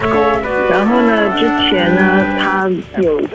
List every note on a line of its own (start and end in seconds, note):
0.00 0.43 A3
0.00 0.44 A4
0.00 0.41 C#5
0.00 0.44 E5
0.42 0.87 B3
0.42 0.87 F#4
0.42 0.85 B4
0.42 0.88 D5
0.85 1.30 C#4
0.85 1.31 E4
0.85 1.71 A4
0.85 1.29 E5
1.29 2.61 D4
1.29 1.75 D4
1.29 1.72 F#5
1.71 2.61 G3
1.71 2.58 B4
1.71 2.61 G5